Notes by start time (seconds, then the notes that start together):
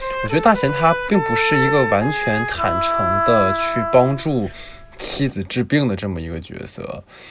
0.00 C5
0.29 A4
0.54 B4
1.12 A4
1.99 G#4
2.56 E4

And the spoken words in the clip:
我觉得大贤他并不是一个完全坦诚的去帮助妻子治病的这么一个角色，